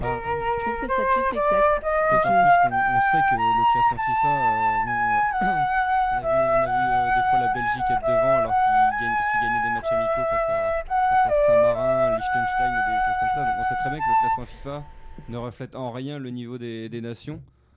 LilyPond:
\new Staff \with { instrumentName = "flute" } { \time 4/4 \tempo 4 = 133 ais'2 c''4 d''4 | dis''4 f''4 g''4. ais''8~ | ais''8. a''2 gis''4 fis''16~ | fis''4.~ fis''16 e''4 fis''4~ fis''16~ |
fis''8. gis''8 fis''8 e''4 fis''4 gis''16~ | gis''4.~ gis''16 e''2~ e''16 | fis''4 d''4 e''4 fis''4~ | fis''2. a''4 | }